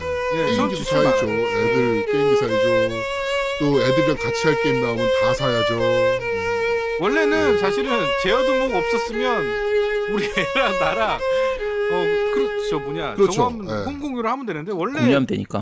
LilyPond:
\new Staff \with { instrumentName = "violin" } { \time 4/4 \tempo 4 = 145 b'2 c''4 ais'4~ | ais'4 gis'4 c''4 cis''4~ | cis''4 c''4 ais'2 | c''4 d''4 c''4 ais'4~ |
ais'4 gis'2 cis''4 | c''4 ais'4 gis'2~ | gis'4 cis''4.~ cis''16 ais'16 c''4 | gis'1 | }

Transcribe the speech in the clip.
예. 네, 지출 사야죠. 많아요. 음. 애들 게임기 사야죠. 또 애들이랑 같이 할 게임 나오면 다 사야죠. 네. 뭐. 원래는 네. 사실은 제어두목 없었으면 우리 애랑 나랑 어 그렇죠 뭐냐 그렇죠. 저거 하면 네. 홈공유를 하면 되는데 원래 공유하면 되니까.